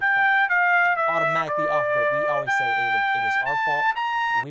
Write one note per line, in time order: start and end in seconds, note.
0.00 0.49 G5
0.49 0.96 F5
0.96 1.46 E5
1.47 2.46 D5
2.46 3.45 G5
3.45 3.95 A5
3.95 4.44 A#5